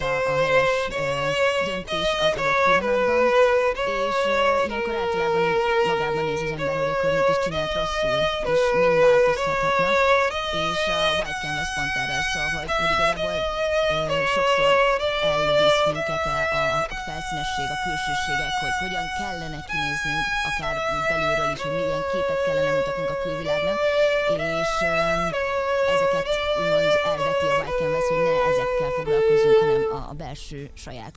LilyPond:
\new Staff \with { instrumentName = "violin" } { \time 4/4 \tempo 4 = 64 c''4 cis''4 dis''8 cis''8 b'4 | cis''4 ais'2 cis''4 | dis''4 b'4 cis''4 dis''4 | fis''4. e''8 dis''4 cis''4 |
d''4 e''4 fis''2~ | fis''4 gis''4 e''4 cis''4~ | cis''4 d''4 e''4 cis''4 | d''4 cis''8 b'4. a'4 | }